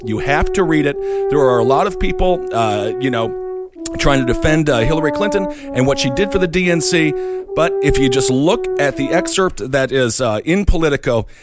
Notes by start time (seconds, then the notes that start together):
0.00 F#4
0.91 G4
1.82 F#4
3.75 E4
4.64 D4
5.56 C#4
6.51 F#4
7.47 G4
8.43 F#4
8.90 E4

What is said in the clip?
You have to read it. There are a lot of people, uh, you know, trying to defend uh, Hillary Clinton and what she did for the DNC. But if you just look at the excerpt that is uh, in Politico,